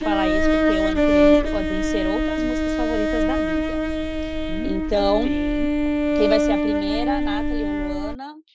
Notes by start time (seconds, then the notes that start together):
0.01 D#4
0.95 D4
1.44 D#4
4.94 D4